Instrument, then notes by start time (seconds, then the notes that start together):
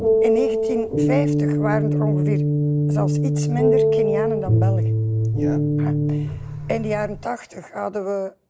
tuba
0.00 A3
0.93 D3
3.57 A3
4.46 A2
5.34 D3